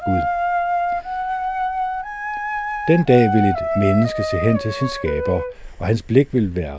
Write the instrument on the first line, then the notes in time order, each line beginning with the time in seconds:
flute
0.00 F5
1.02 F#5
2.02 G#5
3.05 F#5
3.55 E5
4.04 D#5
4.54 C#5
5.04 B4